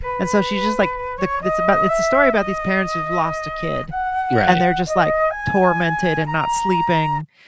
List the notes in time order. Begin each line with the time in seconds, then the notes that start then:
0.02 B4
1.17 C#5
1.41 D#5
1.88 E5
2.33 D#5
3.90 F#5
4.86 D#5
5.30 G#5
6.26 A#5